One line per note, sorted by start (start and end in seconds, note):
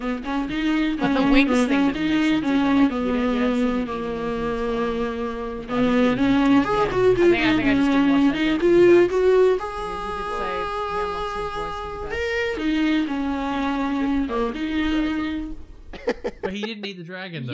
0.00 0.23 B3
0.24 0.48 C#4
0.49 0.97 D#4
0.98 1.46 C#4
1.46 1.67 B3
1.67 1.91 C#4
1.94 2.42 D#4
2.42 2.89 C#4
2.89 3.86 B3
3.87 5.68 A#3
5.69 6.16 B3
6.16 6.64 C#4
6.64 6.88 G#4
6.91 7.15 F#4
7.16 7.37 F4
7.37 7.61 D#4
7.61 8.33 C#4
8.33 8.57 D#4
8.60 9.09 F4
9.09 9.58 F#4
9.59 12.11 G#4
12.11 12.57 A#4
12.57 13.06 D#4
13.07 14.28 C#4
14.29 14.53 A#3
14.54 15.51 D#4